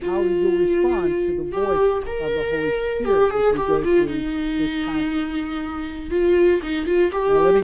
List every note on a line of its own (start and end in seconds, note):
0.02 1.51 F4
1.51 2.02 G4
2.06 3.05 A#4
3.05 3.30 G4
3.30 3.55 G#4
3.57 3.82 G4
3.84 4.07 F4
4.07 6.10 D#4
6.10 6.61 F4
6.62 6.86 D#4
6.86 7.11 F4
7.11 7.62 G4